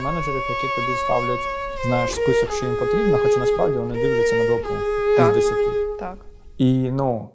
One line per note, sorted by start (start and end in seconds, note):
0.00 1.77 C#5
1.77 2.12 C5
2.16 2.48 A#4
2.48 3.91 G#4
3.94 4.63 A#4
4.63 6.06 G#4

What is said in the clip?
менеджерів, які тобі ставлять знаєш, список, що їм потрібно, хоча насправді вони дивляться на два пункти Так. із десяти. Так. І ну,